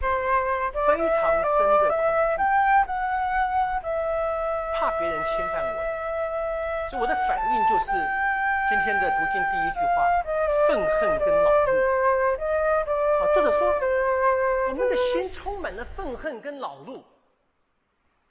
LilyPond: \new Staff \with { instrumentName = "flute" } { \time 4/4 \tempo 4 = 126 c''4. d''8 e''4 d''4 | e''4 g''4 fis''2 | e''1~ | e''2~ e''8 fis''4 a''8~ |
a''8 g''2.~ g''8~ | g''8 f''4 dis''8 d''8 dis''4 d''8~ | d''8 c''4. dis''4 d''4~ | d''4 c''2 b'4 | }